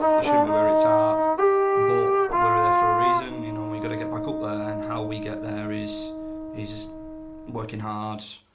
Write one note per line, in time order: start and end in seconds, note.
0.00 0.23 D#4
0.23 0.46 D4
0.46 1.38 D#4
1.38 2.30 G4
2.32 3.23 F4
3.23 7.82 D#4